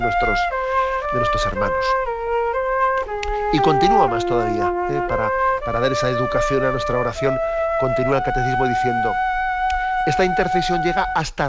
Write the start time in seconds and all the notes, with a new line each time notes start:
0.00 F5
0.50 C5
1.01 D5
1.55 C5
2.05 A#4
2.53 C5
3.06 G#4
3.57 G4
4.07 F4
5.08 C5
5.60 D5
7.15 E5
8.12 F#5